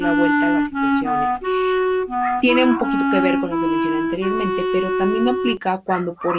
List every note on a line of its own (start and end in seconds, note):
0.00 0.70 D4
0.71 1.03 C#4
1.03 1.38 B3
1.41 2.07 F#4
2.07 2.42 B3
2.45 2.78 E4
2.78 3.47 C#4
3.47 4.17 E4
4.19 5.57 F#4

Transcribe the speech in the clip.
la vuelta a las situaciones. Tiene un poquito que ver con lo que mencioné anteriormente, pero también aplica cuando, por